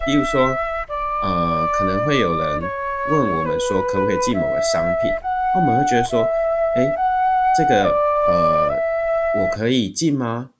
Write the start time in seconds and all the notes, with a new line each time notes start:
0.00 E5
0.88 D5
2.60 C#5
3.45 B4
4.33 E5
5.21 F#5
6.09 E5
6.96 F#5
7.83 D5
8.69 E5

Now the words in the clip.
例如说，呃，可能会有人问我们说，可不可以进某个商品？那我们会觉得说，哎，这个呃，我可以进吗？